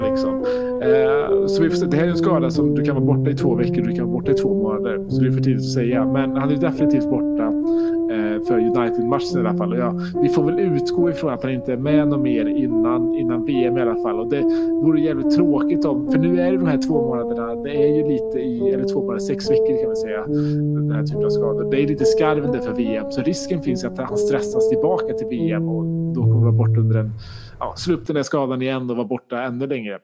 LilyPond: \new Staff \with { instrumentName = "tuba" } { \time 4/4 \tempo 4 = 71 c'8 b8 a8 g8 f8 e8 d8 c8 | f4 g4 c4 c'4 | d'4 e'4 f'4 f4 | f'4 cis'4 d'4 e'4 |
f'4 e'4 d'4 c'4 | ais4 a4 g4 a4 | d4 gis4 a8 b8 cis'4 | fis8 gis8 a4 e4 a,4 | }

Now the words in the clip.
Liksom. Eh, så vi får se. Det här är en skada som du kan vara borta i två veckor, du kan vara borta i två månader. Så det är för tidigt att säga. Men han är definitivt borta eh, för United-matchen i alla fall. Och ja, vi får väl utgå ifrån att han inte är med något mer innan, innan VM i alla fall. Och det vore jävligt tråkigt om, för nu är det de här två månaderna, det är ju lite i, eller två månader, sex veckor kan vi säga, den här typen av skador. Det är lite skarven för VM, så risken finns att han stressas tillbaka till VM och då kommer vara borta under en, ja, slå upp den där skadan igen och vara borta ännu längre.